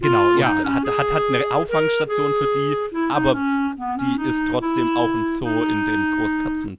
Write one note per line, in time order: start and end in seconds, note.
0.01 0.42 F4
0.42 0.63 D#4
0.63 0.83 C#4
0.83 1.67 G#4
1.68 2.07 A#4
2.07 2.90 G#4
2.91 3.12 E4
3.12 3.32 D#4
3.32 3.74 C#4
3.77 3.97 B3
3.97 4.16 C#4
4.16 4.58 D#4
4.58 5.42 E4
5.42 6.67 D#4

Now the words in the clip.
genau, und ja, hat, hat, hat eine Auffangstation für die, aber die ist trotzdem auch ein Zoo, in dem Großkatzen.